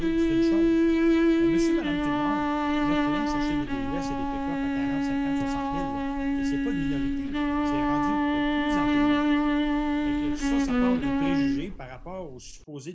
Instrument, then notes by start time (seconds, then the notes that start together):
viola
0.00 E4
1.82 D4
3.67 C#4
7.32 D4
10.40 C#4
10.68 B3
11.01 C#4